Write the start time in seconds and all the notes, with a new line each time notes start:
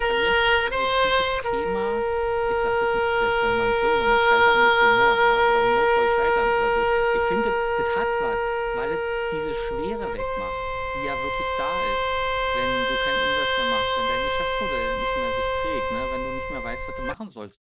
0.00 A#4
0.70 C5
1.44 A#4
10.17 C5